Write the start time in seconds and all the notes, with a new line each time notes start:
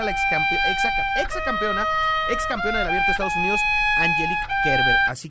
0.00 G5
1.30 D#5
2.55 F5
2.87 G5
3.20 G#5
4.49 G5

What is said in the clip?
a la ex, ex campeona, ex campeona del abierto de Estados Unidos, Angelique Kerber. Así